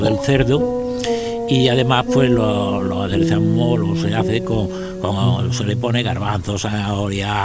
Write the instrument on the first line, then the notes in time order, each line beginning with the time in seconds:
tuba
0.00 C#4
0.56 B3
1.04 A#3
2.06 B3
3.11 E3
4.17 F#3
5.20 B2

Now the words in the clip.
del cerdo. Y además pues lo, lo aderezamos, lo se hace con, con- se le pone garbanzo, zanahoria,